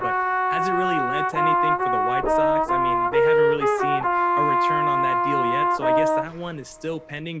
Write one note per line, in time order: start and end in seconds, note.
0.00 1.33 F#4
1.35 1.79 F4
1.79 2.23 F#4
2.25 2.68 D#4
2.68 3.12 F4
3.12 3.56 A#4
3.60 3.79 G#4
3.79 4.01 F#4
4.03 5.80 F4
5.81 6.26 D#4